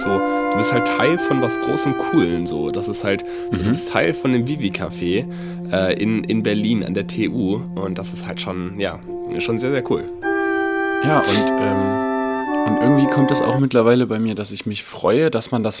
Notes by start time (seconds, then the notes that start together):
0.00 D4 F4 B4 F5
1.13 E4 G4 C5 G5
2.26 F4 A5
4.53 F3
9.07 F4
10.21 E4 G4 G5
11.31 C4 E5 A5
12.44 D4 F#4 D5
13.03 C5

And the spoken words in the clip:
so, du bist halt Teil von was Großem, Coolen so. Das ist halt, mhm. so, du bist Teil von dem Vivi-Café äh, in, in Berlin an der TU und das ist halt schon, ja, schon sehr, sehr cool. Ja, und ähm, und irgendwie kommt es auch mittlerweile bei mir, dass ich mich freue, dass man das